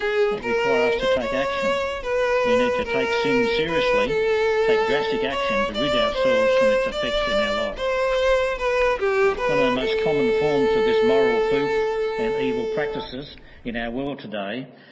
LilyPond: \new Staff \with { instrumentName = "violin" } { \time 4/4 \tempo 4 = 147 gis'4 ais'4. c''8 cis''4~ | cis''4 b'2 ais'4~ | ais'4 b'4 a'2~ | a'4 cis''4 d''4 c''4~ |
c''4 d''2 c''4~ | c''4 b'4 g'4 b'4 | a'1~ | a'1 | }